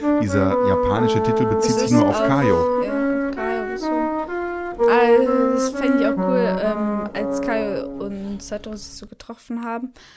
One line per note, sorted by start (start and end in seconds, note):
0.00 0.24 D4
0.27 0.49 C#4
0.49 0.95 B3
0.95 1.89 A3
1.89 2.13 D4
2.18 2.38 C#4
2.38 2.85 B3
2.85 3.32 C#4
3.36 3.80 F#4
3.80 4.27 D#4
4.27 4.74 F4
4.78 5.24 A#3
5.24 5.71 C4
5.71 6.16 C#4
6.16 6.61 F#3
6.61 7.08 G#3
7.13 8.07 C#3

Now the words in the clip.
dieser japanische Titel bezieht Das sich nur auf, Kaio. Ja, auf Kaio bezogen. Also, das fände ich auch cool, ähm, als Kaio und Satoru sich so getroffen haben.